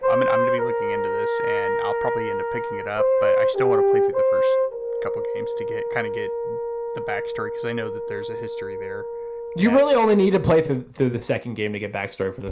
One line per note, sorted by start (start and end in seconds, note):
0.01 0.58 C5
0.58 2.94 A#4
2.95 3.54 C5
3.54 4.13 G4
4.13 4.71 C5
4.71 10.89 A#4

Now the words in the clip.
I'm gonna, I'm gonna be looking into this, and I'll probably end up picking it up. But I still want to play through the first couple games to get kind of get the backstory because I know that there's a history there. You Yeah. really only need to play through, through the second game to get backstory for the